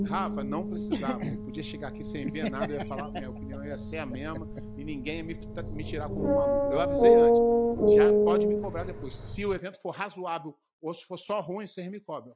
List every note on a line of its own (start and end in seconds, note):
0.00 6.23 G#3
6.23 6.98 C#4
6.98 7.76 A#3
7.80 8.58 G#3